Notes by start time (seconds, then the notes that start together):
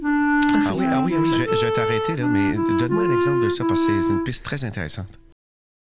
0.00 D4
0.73 C4
1.08 E4
1.44 A4
2.18 D4
2.53 E4
2.87 F4
3.57 E4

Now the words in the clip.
Ah oui, ah oui, oui, je, je vais t'arrêter là, mais donne-moi oui. un exemple de ça parce que c'est une piste très intéressante.